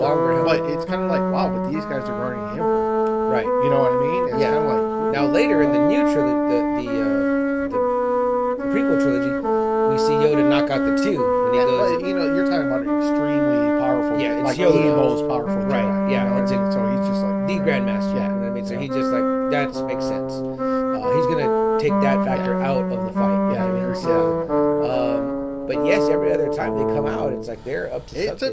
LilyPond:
\new Staff \with { instrumentName = "bassoon" } { \time 4/4 \tempo 4 = 70 e4 fis4 gis4 a4 | b4 a4 d'2 | cis'4 b4 cis'4 a4 | d'8 cis'8 b4 cis'4 d'4~ |
d'4 d4 g2~ | g2 c'4 c4 | c'8 b8 a8 g8 fis4 g8 fis8 | e8 d8 cis4 d4 a,4 | }